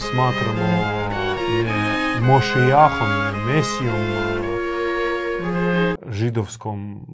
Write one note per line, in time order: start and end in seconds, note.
0.00 0.27 G#3
0.00 1.11 G#4
0.00 1.10 C5
0.00 0.55 D#5
0.29 0.55 G3
0.55 0.83 F3
0.55 1.11 F5
0.83 1.10 G#3
1.10 1.66 A#3
1.10 1.38 F#4
1.10 1.65 C#5
1.10 1.36 F#5
1.36 1.66 F4
1.36 1.64 A#5
1.66 2.21 C4
1.66 2.19 D#4
1.66 2.20 D#5
1.66 2.21 G#5
2.19 2.79 G#3
2.19 3.86 G#4
2.19 2.76 C5
2.19 2.78 F#5
2.76 3.33 C#4
2.76 3.32 C#5
2.76 3.32 F5
3.32 3.88 G#3
3.32 4.44 C5
3.32 3.85 D#5
3.85 5.68 F4
3.85 4.40 F5
3.92 4.43 A3
4.41 5.38 A#3
4.41 5.42 A#4
4.41 5.52 C#5
5.38 5.93 F3
5.38 5.96 G#4
5.53 5.94 C5
5.73 5.96 D#4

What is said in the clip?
smatramo ne Mošijahom, ne Mesijom a, židovskom,